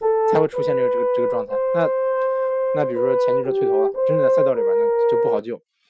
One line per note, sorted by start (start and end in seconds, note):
0.01 0.50 A4
0.53 1.48 B4
1.48 2.94 C5
2.94 3.43 B4
3.43 3.93 G4
3.94 4.54 C5
4.54 5.39 A#4